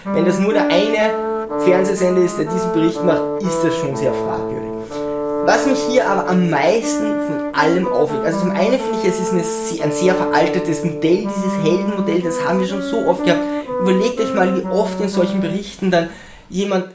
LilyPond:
\new Staff \with { instrumentName = "bassoon" } { \time 4/4 \tempo 4 = 123 g4 d'4 a4 d4 | gis4 a4 d4 e4 | a,2 d2~ | d2 d'4. cis'8 |
b8 a8 g4 a2 | d2. g4~ | g4 b4 cis'4 d'4 | b4 c'4 fis4 g4 | }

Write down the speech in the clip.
Wenn das nur der eine Fernsehsender ist, der diesen Bericht macht, ist das schon sehr fragwürdig. Was mich hier aber am meisten von allem aufregt, also zum einen finde ich, es ist eine, ein sehr veraltetes Modell, dieses Heldenmodell, das haben wir schon so oft gehabt. Überlegt euch mal, wie oft in solchen Berichten dann jemand